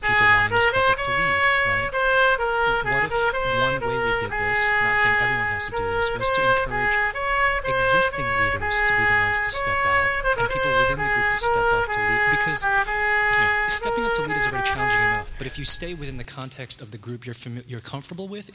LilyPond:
\new Staff \with { instrumentName = "oboe" } { \time 4/4 \tempo 4 = 126 gis'4 ais'8 c''8 cis''2 | c''4 ais'4 gis'8 ais'8 c''4 | ais'4 gis'2. | ais'4 c''4 gis'4 cis''4 |
c''4 cis''4 gis'2 | cis''4. c''16 ais'16 c''4 gis'4 | ais'4 gis'4. g'8 gis'4~ | gis'4 ais'4 gis'8 g'8 gis'4 | }